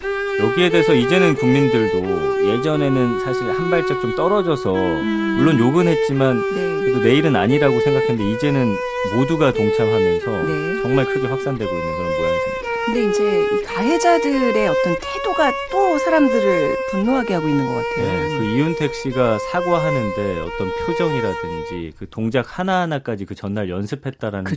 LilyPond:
\new Staff \with { instrumentName = "violin" } { \time 4/4 \tempo 4 = 88 g'4 a'8 g'8 a'4 g'4 | fis'2. e'4~ | e'8 a'8 g'2 a'4 | b'2 a'4 g'4~ |
g'4 c''4. ais'8 gis'4 | ais'4 c''4 cis''4 c''4~ | c''4 ais'2. | c''2 ais'2 | }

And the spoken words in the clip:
여기에 대해서 이제는 국민들도 예전에는 사실 한 발짝 좀 떨어져서 음. 물론 욕은 했지만 네. 그래도 내일은 아니라고 생각했는데 이제는 모두가 동참하면서 네. 정말 크게 확산되고 있는 그런 모양새입니다. 근데 이제 이 가해자들의 어떤 태도가 또 사람들을 분노하게 하고 있는 것 같아요. 네, 그 이윤택 씨가 사과하는데 어떤 표정이라든지 그 동작 하나하나까지 그 전날 연습했다라는 그쵸.